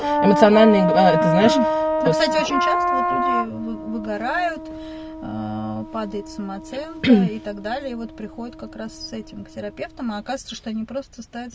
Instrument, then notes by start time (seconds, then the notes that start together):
trombone
0.00 D4
0.52 D#4
2.49 F4
3.46 D#4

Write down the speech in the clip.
Эмоциональный, а, ты знаешь, Ну, вот- кстати, очень часто вот люди вы- выгорают, падает самооценка и так далее. И вот приходят как раз с этим к терапевтам, а оказывается, что они просто ставят